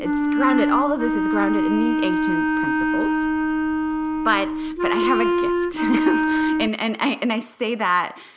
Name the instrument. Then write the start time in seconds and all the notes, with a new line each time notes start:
clarinet
0.00 D4
0.95 D#4
4.76 F4
5.73 D#4